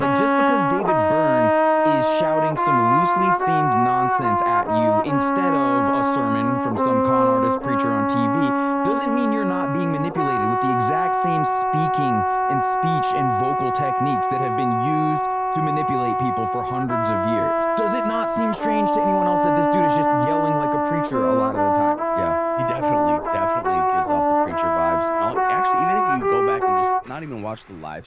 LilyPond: \new Staff \with { instrumentName = "trombone" } { \time 4/4 \tempo 4 = 71 cis'4 dis'2 f'4 | fis'4 f'8 dis'8 cis'2 | c'4 cis'2. | fis'1~ |
fis'1 | e'2 d'2~ | d'4 c'8 d'8 e'4 d'8 e'8 | fis'8 d'8 e'4 fis'4 g'8 fis'8 | }